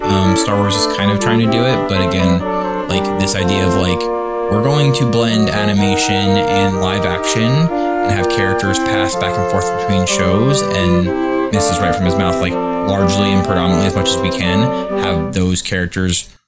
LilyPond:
<<
  \new Staff \with { instrumentName = "flute" } { \time 4/4 \tempo 4 = 125 d''2. e''4~ | e''4 d''8 c''8 ais'4 c''4 | d''2. dis''4 | fis''4 f''4 dis''2 |
f''4 g''2 f''4~ | f''4 d''2 c''4 | f''4 e''4 d''2 | e''4 c''4 d''2 | }
  \new Staff \with { instrumentName = "saxophone" } { \time 4/4 a'4 b'4. a'8 g'4 | c''8 b'8 a'4 g'4 f'4~ | f'2. fis'8 gis'8 | ais'1~ |
ais'4 d''4 c''2~ | c''2 b'4 g'4 | d''4 g'4 a'4 g'4~ | g'2 a'4 g'4 | }
  \new Staff \with { instrumentName = "viola" } { \time 4/4 fis'8 e'8 d'4 g'8 f'8 e'8 d'8 | c'4 d'2 c'4 | ais1 | dis'4. d'8 g'2 |
f'2 e'4 a'4~ | a'4 g'4. f'8 e'4 | a8 b8 c'2 b4 | c'8 b8 c'2 b4 | }
  \new Staff \with { instrumentName = "bassoon" } { \time 4/4 d'8 cis'8 b8 a8 g4 c'8 b8 | a8 g8 fis4 g4 a4 | ais2. fis8 f8 | dis4 ais4 dis4 dis'4 |
d'4 ais4 c'4 f4~ | f4 g2 c4 | d4 e4 f4 g4 | c8 d8 e4 fis4 g4 | }
>>